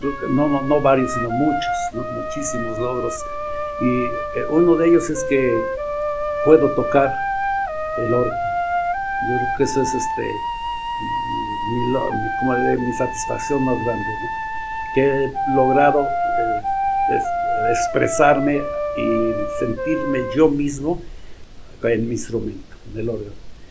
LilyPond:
\new Staff \with { instrumentName = "flute" } { \time 4/4 \tempo 4 = 94 cis''4. dis''8 f''4 dis''4~ | dis''4 d''2. | c''4 d''2 g''4 | dis''4 f''4 g''4 a''4 |
ais''2. g''4 | a''1 | g''4 f''4 g''4 f''4 | e''4 d''2 c''4 | }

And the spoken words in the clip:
No, no, no varios, sino muchos, muchísimos logros. Y eh, uno de ellos es que puedo tocar el órgano. Yo creo que eso es este, mi, como de, mi satisfacción más grande, que he logrado eh, expresarme y sentirme yo mismo en mi instrumento, en el órgano.